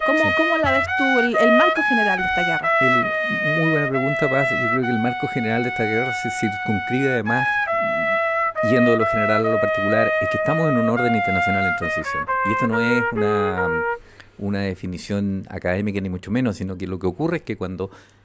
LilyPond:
\new Staff \with { instrumentName = "trumpet" } { \time 4/4 \tempo 4 = 137 dis''4. e''8 fis''4 dis''4 | gis''4 fis''4 e''4 dis''4~ | dis''4 e''2 fis''4~ | fis''1~ |
fis''8 gis''4 e''2 dis''8~ | dis''8 e''4 dis''2~ dis''8~ | dis''4 f''2 dis''8 cis''8 | c''4 ais'4 gis'4 ais'4 | }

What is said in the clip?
¿Cómo, ¿cómo la ves tú, el, marco general de esta guerra? El, muy buena pregunta, Paz. Yo creo que el marco general de esta guerra se circunscribe además yendo de lo general a lo particular, es que estamos en un orden internacional en transición. Y esto no es una, una definición académica ni mucho menos, sino que lo que ocurre es que cuando